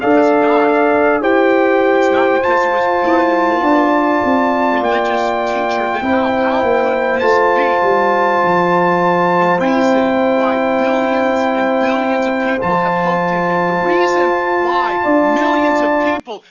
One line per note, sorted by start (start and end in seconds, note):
0.00 1.21 D4
0.00 1.22 A4
0.00 1.21 D5
0.00 1.20 F5
1.21 2.41 E4
1.21 2.42 G4
1.21 3.61 C5
1.21 2.42 G5
2.42 6.01 F4
2.42 3.02 F4
2.42 4.82 A5
3.04 3.60 E4
3.60 4.21 D4
3.60 6.02 D5
4.24 4.80 C4
4.80 6.00 A#3
4.80 7.19 G5
6.01 6.61 C4
6.01 7.21 E4
6.01 15.03 C5
6.62 7.20 A#3
7.19 7.80 A3
7.19 9.59 F4
7.19 9.59 A5
7.82 8.42 G3
8.43 9.60 F3
9.59 12.60 C4
9.59 12.59 E4
9.59 12.60 G5
12.60 13.80 F3
12.60 16.20 F4
12.60 16.20 A5
13.80 15.00 F4
15.03 16.20 D4
15.03 16.20 D5